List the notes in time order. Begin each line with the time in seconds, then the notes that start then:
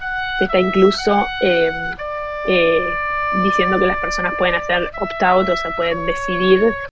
0.00 F#5
0.48 E5
0.97 F#5
1.97 D5
4.92 E5
5.89 C#5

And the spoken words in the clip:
se está incluso em, eh, diciendo que las personas pueden hacer opt-out, o sea, pueden decidir